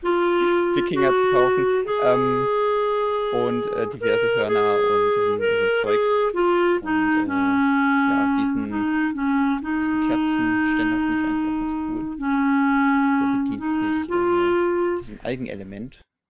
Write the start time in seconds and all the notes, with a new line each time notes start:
0.02 F4
0.93 F#4
1.84 G#4
4.00 A#4
4.46 G#4
5.38 A#4
5.85 G#4
6.33 F4
6.82 D#4
7.26 C#4
8.68 D#4
9.13 C#4
9.61 D#4
12.17 C#4
13.57 D#4
14.08 F4